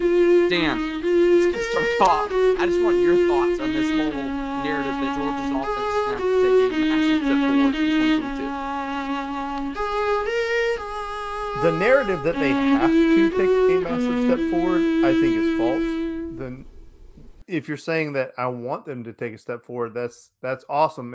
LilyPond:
\new Staff \with { instrumentName = "viola" } { \time 4/4 \tempo 4 = 117 f'4 dis'4 f'4 ais'4 | gis'8 fis'8 f'2 dis'4 | cis'2. gis'4 | fis'4 dis'4 cis'4 dis'4 |
cis'2. gis'4 | ais'4 gis'2. | cis'4 e'4 fis'4 b4 | e'1 | }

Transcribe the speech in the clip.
Dan, let's get started off. I just want your thoughts on this whole narrative that Georgia's offense is going to have to take a massive step forward in 2022. The narrative that they have to take a massive step forward, I think, is false. Then, if you're saying that I want them to take a step forward, that's that's awesome,